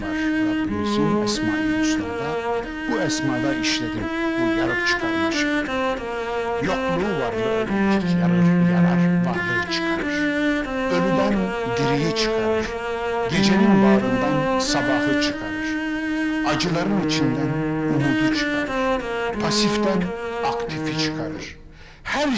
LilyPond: \new Staff \with { instrumentName = "cello" } { \time 4/4 \tempo 4 = 90 dis'4 gis4 dis'4 ais4 | dis'2 e'4 f'8 e'8 | d'8 c'8 ais4 c'8 ais8 a8 g8 | f2 f'8 e'8 d'4 |
c'4 ais4 a4 ais4 | g4 c'4 d'4 dis'4~ | dis'4 dis2 dis'8 d'8 | c'8 ais8 gis4 ais4 dis4 | }